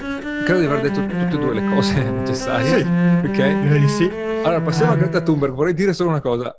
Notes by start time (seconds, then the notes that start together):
0.00 C#4
0.22 D4
0.64 A3
0.88 G3
1.12 F3
1.31 D3
1.52 G3
1.96 C3
2.39 C4
2.82 F3
3.24 G3
3.68 G#3
4.10 A3
4.52 E3